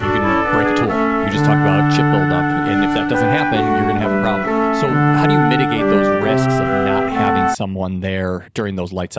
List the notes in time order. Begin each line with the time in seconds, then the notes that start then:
0.00 D4 F#4 A4 D5
0.21 C#4 E4
0.44 B3 D4
0.64 G#4
0.87 A3 C#4 A4 E5
1.33 D3 D4 F#5
2.67 D4
3.08 B3 B4 G5
3.53 A3 F#4 F#5
3.99 G3 B4 E5
4.44 A3 C#4 A4
4.87 D3 D4 F#5
5.77 G3 G4 D5
6.21 C3 C4 E5
6.65 B3
7.10 A3 A4 F#5